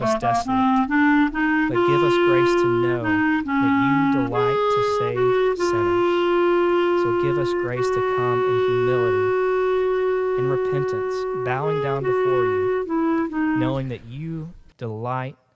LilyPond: \new Staff \with { instrumentName = "clarinet" } { \time 4/4 \tempo 4 = 140 a8 ais8 c'4 d'4 dis'4 | f'2. dis'4 | cis'2 gis'2 | fis'4 f'2.~ |
f'2 fis'2~ | fis'1~ | fis'2. gis'4 | fis'2 e'4 dis'4 | }